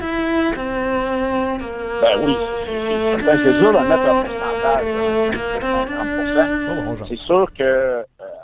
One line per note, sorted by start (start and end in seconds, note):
0.00 0.53 E4
0.56 1.60 C4
1.60 2.66 A#3
2.66 3.19 A3
3.21 3.73 D4
3.73 4.26 C4
4.26 4.79 A#3
4.79 5.32 A3
5.34 5.61 A#3
5.61 5.87 C4
5.87 6.93 D4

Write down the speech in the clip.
équipe. Ben oui, c'est certain. C'est dur de mettre un pourcentage, un 5, 10, 20, 30 oh, bon, C'est sûr que euh,